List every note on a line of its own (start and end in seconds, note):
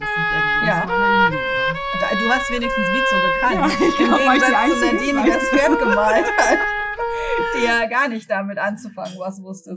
0.00 0.87 G#4
0.88 1.30 A#4
1.30 1.74 C5
1.74 2.61 C#5
2.61 3.48 C5
3.49 5.23 C#5
5.23 5.63 C5
5.63 6.06 A#4
6.11 6.97 G#4
6.97 7.84 A#4